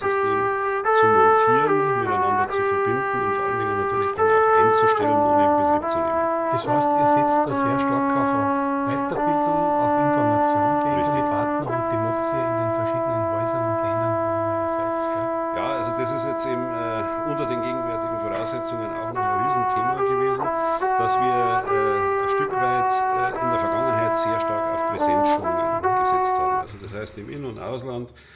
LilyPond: \new Staff \with { instrumentName = "trombone" } { \time 4/4 \tempo 4 = 72 g'4 a'4 g'8 fis'8 g'4~ | g'4 a'4 d'4 e'4 | d'4 cis'2 d'4~ | d'2 e'2~ |
e'1~ | e'2. fis'4 | g'8 e'8 fis'4 g'4 fis'4 | e'2 d'8 e'8 fis'4 | }